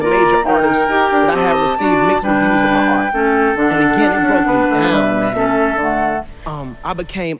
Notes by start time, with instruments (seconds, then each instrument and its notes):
0.00 bassoon A#3, clarinet F4, oboe D5, flute A#5
0.43 bassoon D#3, clarinet D#4, oboe A#4, flute G5
0.88 bassoon D#4, clarinet G4
1.11 bassoon D4
1.33 bassoon C4, oboe D#5, flute A5
1.77 bassoon D4, clarinet F#4, oboe D5
2.22 bassoon G3, clarinet D4, oboe B4, flute G5
3.12 bassoon A3, clarinet C#4, oboe A4
3.55 bassoon D3, clarinet D4, flute F#5
3.99 bassoon D4
4.22 bassoon C#4
4.46 bassoon B3, oboe B4
4.69 bassoon A3
4.90 bassoon G3, flute E5
5.33 bassoon A3, clarinet C#4, oboe A4
5.75 bassoon D3, clarinet A3, flute F#5